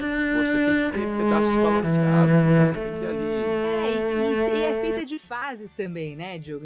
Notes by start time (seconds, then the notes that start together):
0.00 D4
0.95 G#3
1.83 E3
2.74 A3